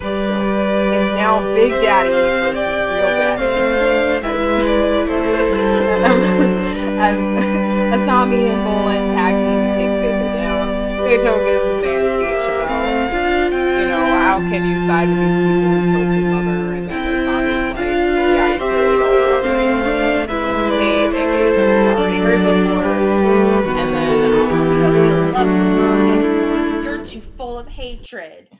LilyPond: <<
  \new Staff \with { instrumentName = "violin" } { \time 4/4 \tempo 4 = 71 d''2 e''8 f''8 g''4 | f''4 e''8 d''8 c''2 | b'2 d''2~ | d''2 e''4 f''4 |
g''4 a''2. | g''4 f''4 e''4 f''4 | e''8 d''8 c''4 d''4 b'4~ | b'8 a'8 g'4 fis'4 e'4 | }
  \new Staff \with { instrumentName = "violin" } { \time 4/4 b'2 c''4 d''4 | c''4 b'4 a'2 | g'1~ | g'4 b'4 c''2~ |
c''1~ | c''4. b'8 c''2 | b'4 a'2 g'4 | fis'4 e'4 d'2 | }
  \new Staff \with { instrumentName = "viola" } { \time 4/4 g'1 | c'8 d'8 e'2 d'4~ | d'2 b2~ | b4 g'2 c'8 f'8~ |
f'8 e'8 f'2. | e'4 f'4 g'4 c'8 d'8 | e'2 d'4. a8 | b4. a16 g16 a2 | }
  \new Staff \with { instrumentName = "cello" } { \time 4/4 g2 c'4. b8 | a4 gis4 a8 g8 fis4 | g1~ | g2 c'8 ais8 a8 d'8 |
c'4 f2. | c'4 d'4 c'8 ais8 a4 | gis4 a8 g8 fis4 g4 | dis4 e4 fis8 g8 a4 | }
>>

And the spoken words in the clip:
So it's now Big Daddy versus Real Daddy, as sorry, um, as Asami and Bolin tag team to take Sato down. Sato gives the same speech about, you know, how can you side with these people who killed your mother? And then Asami's like, yeah, you clearly don't love her anymore because you're just filled Uh, with hate, aka stuff yeah, we've already heard before. And then, um, You don't feel love for mom anymore. You're too full of hatred.